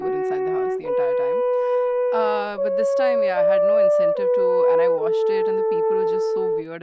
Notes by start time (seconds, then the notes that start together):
0.00 F#4
0.84 B4
2.54 C#5
3.34 D5
4.15 B4
4.98 A4